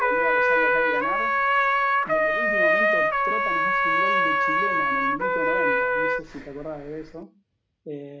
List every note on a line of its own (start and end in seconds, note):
0.00 1.01 B4
1.01 2.04 C#5
2.08 3.11 D#5
3.11 5.18 C#5
5.20 6.23 B4